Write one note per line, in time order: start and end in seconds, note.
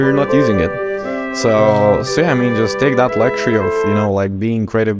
0.00 0.24 G3
0.00 3.05 G4
0.00 0.26 B4
0.00 1.03 D5
0.26 0.52 A3
0.26 0.50 C5
0.50 0.76 B3
0.50 1.27 D5
0.76 1.02 G3
1.03 1.54 C4
1.03 2.05 E5
1.29 1.40 C5
1.40 1.53 B4
1.56 2.06 C3
1.56 2.06 C5
2.05 3.08 G3
2.05 3.57 B4
2.05 3.07 D5
3.05 3.57 G#3
3.05 4.08 E4
3.05 3.59 E5
3.57 4.08 A3
3.57 4.08 A4
3.57 4.09 C5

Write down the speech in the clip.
you're not using it So, so yeah, I mean, just take that luxury of you know like being creative,